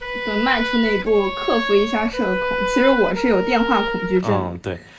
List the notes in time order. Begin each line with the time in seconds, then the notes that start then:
0.00 B4
1.05 C#5
2.13 B4
3.14 A#4